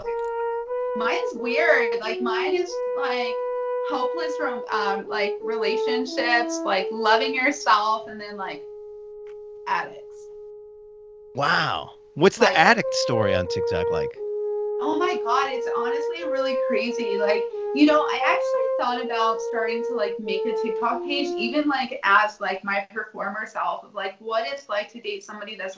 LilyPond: \new Staff \with { instrumentName = "horn" } { \time 4/4 \tempo 4 = 89 ais'4 b'4 ais'4 fis'4 | b'2. a'8 gis'8 | a'4 e'4 a'4 gis'4~ | gis'1~ |
gis'2~ gis'8 cis''8 c''4 | ais'4 gis'2 ais'4 | c''4 ais'4 gis'8 ais'8 c''4 | ais'2 a'4 f'4 | }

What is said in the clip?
so- Mine's weird. Like mine is like hopeless from um like relationships, like loving yourself, and then like addicts. Wow. What's Like- the addict story on TikTok like? Oh my god, it's honestly really crazy. Like, you know, I actually thought about starting to like make a TikTok page, even like as like my performer self of like what it's like to date somebody that's